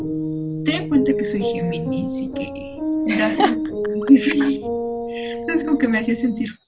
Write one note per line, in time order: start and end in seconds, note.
0.00 0.92 D#3
0.93 1.39 G#3
1.40 1.85 A#3
1.85 2.31 C4
2.32 2.77 C#4
2.77 3.69 D#4
3.71 4.62 G#3
4.62 6.46 A#3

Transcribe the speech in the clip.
ten en cuenta que soy Géminis y que. Entonces como que me hacía sentir